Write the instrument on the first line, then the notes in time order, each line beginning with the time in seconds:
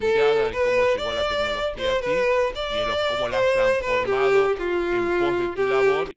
violin
0.00 A4
0.52 B4
0.97 D5
1.78 C5
2.01 B4
2.55 D5
3.30 C5
3.81 B4
4.05 G4
4.58 F4
5.55 G4